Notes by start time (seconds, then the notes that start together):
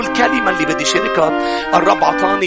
0.00 C3 D#4 G4 C5
0.42 C4
0.62 F4 D5
0.80 G4 C5 D#5
1.20 D4 F4 A#4 F5
1.60 D#4 G5
1.81 C5
2.02 B3 D4 D5